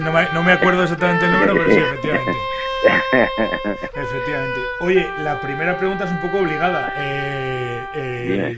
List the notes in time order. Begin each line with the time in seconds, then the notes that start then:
0.00 G4
0.99 A4
1.49 B4
1.94 C5
3.93 B4
4.94 G4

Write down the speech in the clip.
no me, no me acuerdo exactamente el número, pero sí, efectivamente. efectivamente. Oye, la primera pregunta es un poco obligada. Eh, eh,